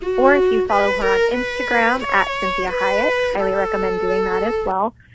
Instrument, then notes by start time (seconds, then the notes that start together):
viola
0.02 F#4
0.69 B4
1.02 A#4
1.32 B4
2.00 C#5
2.68 B4
3.38 A4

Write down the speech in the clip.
or if you follow her on Instagram at Cinthia Hiett, highly recommend doing that as well.